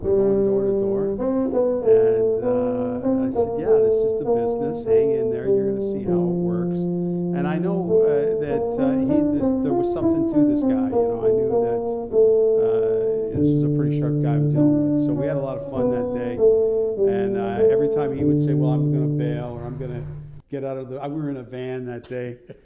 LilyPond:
\new Staff \with { instrumentName = "tuba" } { \time 4/4 \tempo 4 = 99 g2 c'8 b8 a4 | b4 c'8 ais8 a4 ais4 | a4 g4 f2~ | f4 a4 ais8 c'8 d'8 c'8 |
f'8 e'8 d'8 c'8 ais8 a8 ais4 | a2 d2 | d'4 cis'4 b4 a4 | g4 a4 d2 | }